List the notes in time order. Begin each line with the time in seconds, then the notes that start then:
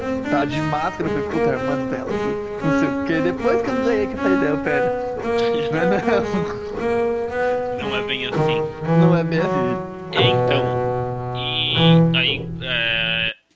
0.00 C4
0.24 D4
0.50 D#4
1.05 G#3
1.32 A#3
1.54 C4
2.09 G#3
2.60 C#4
3.11 C4
3.40 A#3
3.67 C4
4.16 C#4
4.65 B3
5.23 A#3
5.75 B3
6.01 A#3
6.22 G#3
6.80 A#3
7.30 B3
7.81 G#3
8.35 D#3
8.86 E3
9.37 F#3
10.20 B2
11.76 E3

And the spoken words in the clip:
Tava de máscara, eu falei, puta, é a irmã dela, que não sei o que. Depois que eu ganhei que eu falei, não, pera. Não é não, Não é bem assim. não é bem assim. É, então. E aí. é,